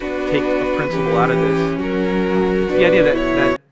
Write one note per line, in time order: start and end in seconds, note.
0.00 0.89 B3
0.00 0.90 D4
0.00 0.90 F#4
0.00 1.79 B4
0.89 1.77 E3
0.89 2.68 C#4
0.89 1.79 G4
1.77 2.67 F#3
1.77 3.56 F#4
1.77 2.71 A#4
2.68 3.56 B2
2.68 3.11 D4
2.68 3.15 B4
3.11 3.56 E4
3.11 3.56 C#5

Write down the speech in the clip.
take a principle out of this. Uh, it's the idea that, that